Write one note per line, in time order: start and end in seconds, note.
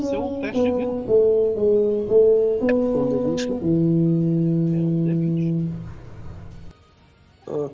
0.00 0.52 C#4
0.54 1.05 B3
1.07 1.55 A3
1.55 2.07 G#3
2.08 2.60 A3
2.60 3.61 B3
3.61 5.68 E3